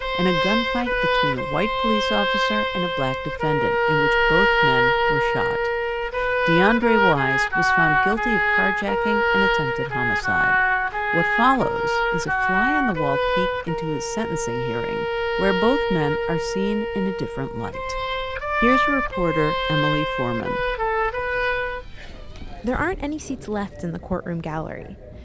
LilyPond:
\new Staff \with { instrumentName = "oboe" } { \time 4/4 \tempo 4 = 88 c''4~ c''16 b'8. c''2~ | c''4 ais'2.~ | ais'4 b'4 ais'8 gis'8 fis'4 | gis'4 ais'4. gis'8 fis'4 |
gis'4 ais'4 fis'4 b'4 | ais'1~ | ais'2 c''4 d''4 | c''2 b'8 a'8 b'4 | }